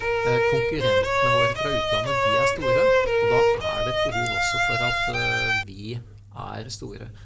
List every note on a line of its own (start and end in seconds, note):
0.00 0.76 A#4
0.79 1.03 C5
1.03 1.54 C#5
1.55 2.05 D#5
2.05 2.56 C#5
2.61 3.05 C5
3.05 3.57 A#4
3.60 4.11 D#5
4.11 5.13 F5
5.13 5.63 G5